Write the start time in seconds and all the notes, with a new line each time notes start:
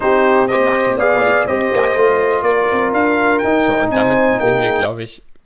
0.00 C4 D#4 G4 C5
0.47 G4 C5 D#5
0.97 B3 G#4 D5 F5
1.46 C4 G4 C5 D#5
1.71 A#3
1.94 A3 F4
2.42 A#3 A#4 D5
2.71 C4
2.92 D4 F5
3.38 D#4 G5
3.90 C4 C5 G#5
4.39 A#3 G4 G5
4.60 G#4